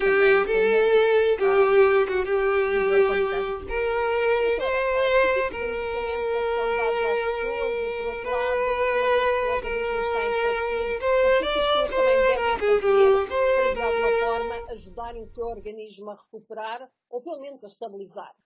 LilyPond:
\new Staff \with { instrumentName = "violin" } { \time 4/4 \tempo 4 = 131 g'4 a'2 g'4~ | g'8 fis'8 g'2. | ais'2 c''2 | ais'1~ |
ais'2 b'2~ | b'4 ais'2. | c''4 d''4 c''4 ais'8 gis'8 | g'4 c''4 ais'2 | }